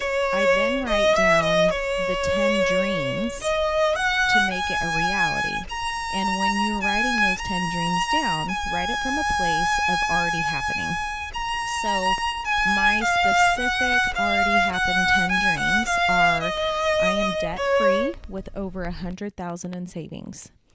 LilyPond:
\new Staff \with { instrumentName = "violin" } { \time 4/4 \tempo 4 = 106 cis''4. dis''8 e''8 dis''8 cis''4~ | cis''2 dis''4 fis''4 | gis''2 ais''2 | gis''4 ais''2 gis''4~ |
gis''1 | ais''2 gis''4 f''4 | fis''4 f''4 fis''4 gis''8 fis''8 | f''4 dis''2 cis''4 | }